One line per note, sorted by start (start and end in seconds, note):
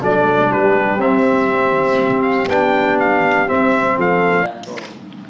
0.00 0.51 F#3
0.00 0.99 D4
0.00 0.48 A4
0.00 0.52 D5
0.48 0.97 G3
0.48 3.96 G4
0.48 1.00 B4
0.97 2.46 C4
0.97 2.49 C4
0.97 2.22 E5
2.22 2.46 F5
2.47 3.47 B3
2.47 3.47 D4
2.47 2.98 G5
2.99 3.48 F5
3.47 4.46 C4
3.47 3.97 C4
3.47 3.98 E5
3.96 4.46 F3
3.96 4.45 A4
3.96 4.46 F5